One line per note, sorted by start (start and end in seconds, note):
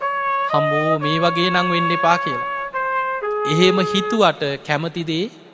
0.00 0.49 C#5
0.49 0.99 D#5
1.00 2.73 C#5
2.73 3.22 C5
3.22 4.22 G#4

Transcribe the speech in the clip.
හම්බෝ මේ වගේ නං වෙන්න එපා කියලා. එහෙම හිතුවට කැමතිදේ